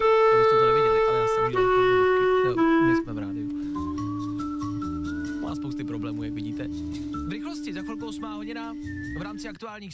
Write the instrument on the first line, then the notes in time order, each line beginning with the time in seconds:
clarinet
0.00 A4
1.53 F#4
2.53 E4
3.02 D4